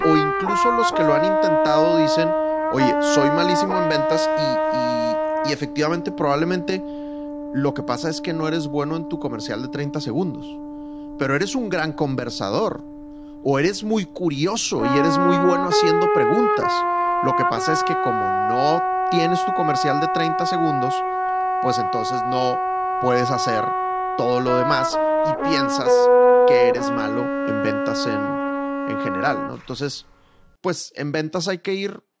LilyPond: \new Staff \with { instrumentName = "trombone" } { \time 4/4 \tempo 4 = 65 g'8 f'8 dis'2 d'4 | dis'2 d'2~ | d'1~ | d'1 |
cis'4 gis'4 f'4 fis'4~ | fis'1~ | fis'2~ fis'8 e'8 dis'8 cis'8 | b4 cis'2. | }